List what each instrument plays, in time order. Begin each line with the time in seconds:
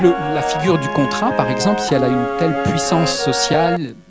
0.00 cello A#3, trombone C#4, clarinet C#5, flute F#5
0.31 trombone D#4
0.61 cello G#3, trombone F4, flute G#5
1.23 trombone D#4, clarinet C5
1.58 flute F#5
1.89 cello C#4, trombone C#4, clarinet G#4, flute F5
2.53 trombone G#4, clarinet C#5
2.85 cello C4
3.15 cello A#3, trombone A#4, flute F#5
3.48 flute F5